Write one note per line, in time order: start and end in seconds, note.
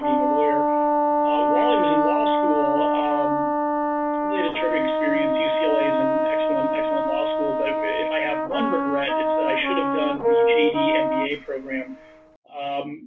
0.00 4.53 D4
4.54 8.50 D#4
8.52 9.06 C#4
9.06 9.62 D#4
9.62 10.19 C#4
10.21 10.73 A#3
10.73 11.29 D#4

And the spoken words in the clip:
being a lawyer. Uh, while I was in law school, um, really had a terrific experience. UCLA is an excellent, excellent law school, but if I have one regret, it's that I should have done the JD MBA program. Um,